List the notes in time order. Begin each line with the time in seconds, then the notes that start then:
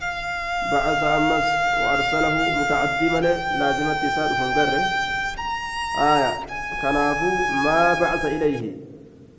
0.00 F5
3.21 G5
5.36 A#5
6.48 G#5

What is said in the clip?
بعث أمس وأرسله متعدي ملي لازمة تساد فنقره. آية كنافو ما بعث إليه.